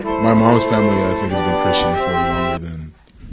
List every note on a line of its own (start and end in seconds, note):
0.00 1.30 A3
0.00 1.28 E4
0.00 1.29 A4
0.06 1.30 C5
1.29 1.94 B3
1.29 1.93 D4
1.29 2.56 G4
1.29 1.94 D5
1.93 2.57 C4
1.93 2.57 E5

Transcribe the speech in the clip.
my mom's family, I think, has been Christian for longer than